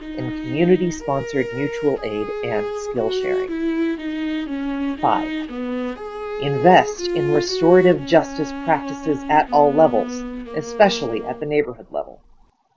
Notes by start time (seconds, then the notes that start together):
0.00 D#4
1.00 A#4
1.96 G#4
2.97 F#4
3.48 E4
3.97 D#4
4.46 C#4
4.98 D#4
5.48 B3
5.95 G#4
6.98 F4
7.47 F#4
7.95 C#4
9.48 B3
10.45 A#3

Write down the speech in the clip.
in community-sponsored mutual aid and skill sharing. 5. Invest in restorative justice practices at all levels, especially at the neighborhood level.